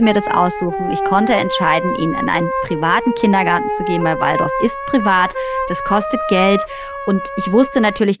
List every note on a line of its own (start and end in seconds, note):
0.01 0.67 G#4
0.68 1.32 G4
1.32 1.97 C5
1.97 2.30 C#5
2.33 2.66 C5
2.68 3.34 A#4
3.34 3.99 G#4
3.99 4.65 C5
4.65 5.32 C#5
5.34 5.66 C5
5.66 5.99 C#5
5.99 6.65 D#5
6.68 7.99 C#5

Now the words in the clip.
mir das aussuchen. Ich konnte entscheiden, ihn in einen privaten Kindergarten zu geben, weil Waldorf ist privat. Das kostet Geld. Und ich wusste natürlich,